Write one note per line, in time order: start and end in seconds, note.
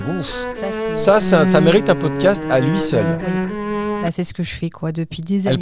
0.00 0.27 C#4
0.29 0.55 B3
0.55 1.14 A3
1.18 1.74 F#3
1.74 2.32 C#3
2.32 2.90 D#3
2.90 3.19 E3
3.21 3.48 F#3
3.48 4.06 G#3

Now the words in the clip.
ouf. Ça, Ça, ça, ça mérite un podcast à lui seul. Bah, c'est ce que je fais quoi depuis des Elle années.